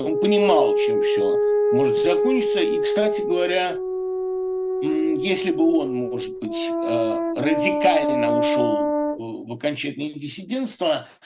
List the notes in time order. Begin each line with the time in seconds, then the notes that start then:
0.00 G#4
3.65 F#4
6.42 E4
7.35 D4